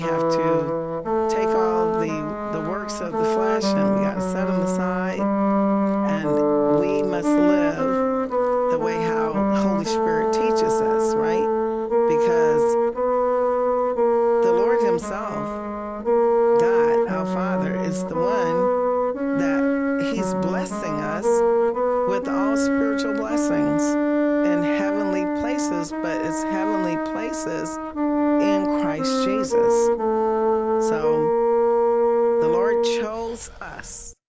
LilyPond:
\new Staff \with { instrumentName = "bassoon" } { \time 4/4 \tempo 4 = 58 e4 a4 gis4 a8 g8 | fis4 g4 d4 d'8 c'8 | b8 a8 g8 a2 ais8~ | ais8 b4 ais4 gis4 ais8~ |
ais8 fis4 b4 cis'4 fis8 | gis8 ais8 b8 cis'4 d'4.~ | d'4 dis'2 d'4 | c'8 ais8 a4 ais2 | }